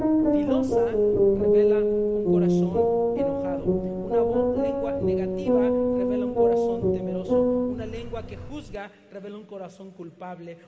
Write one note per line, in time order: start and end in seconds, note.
0.00 0.23 D#4
0.24 0.46 D4
0.46 0.69 C4
0.71 0.91 A#3
0.91 1.14 G#3
1.15 1.38 G3
1.38 2.25 G#3
2.25 2.70 F3
2.74 3.16 A#3
3.16 3.61 C#4
3.65 4.10 F#3
4.10 4.32 A#3
4.32 4.55 B3
4.55 5.01 C#4
5.01 5.45 F#3
5.45 6.35 B3
6.35 6.81 A#3
6.81 7.27 F#3
7.28 7.74 B3